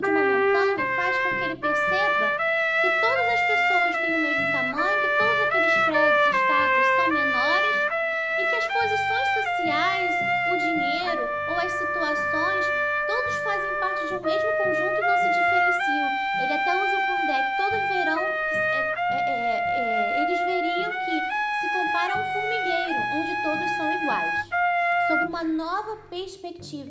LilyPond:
\new Staff \with { instrumentName = "trumpet" } { \time 4/4 \tempo 4 = 76 g'4 c''4 d''4 e''4 | f''4 e''4 d''4 e''8 d''8 | c''4 d''4 e''4 g''4 | f''2 d''2~ |
d''2 dis''4 f''4 | g''2. dis''4 | f''2~ f''8 fis''8 gis''4 | fis''4 gis''2 f''4 | }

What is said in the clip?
de uma montanha faz com que ele perceba que todas as pessoas têm o mesmo tamanho, que todos aqueles prédios, estátuas são menores e que as posições sociais, o dinheiro ou as situações Todos fazem parte de um mesmo conjunto e não se diferenciam. Ele até usa o Kardec. Todos verão que é, é, é, é, eles veriam que se compara a um formigueiro, onde todos são iguais sobre uma nova perspectiva.